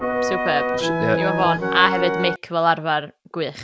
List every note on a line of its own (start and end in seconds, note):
0.00 0.79 B3
0.00 0.79 F#4
0.00 1.58 B4
0.00 0.79 D#5
0.80 1.59 E3
0.80 1.18 E4
0.80 1.59 G#5
1.18 1.57 D#4
1.57 2.36 F#3
1.57 2.36 C#4
1.57 2.36 A#4
1.57 2.36 F#5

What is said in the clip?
superb. Yeah. Iwan e Fawn, a hefyd Mick fel arfer gwych.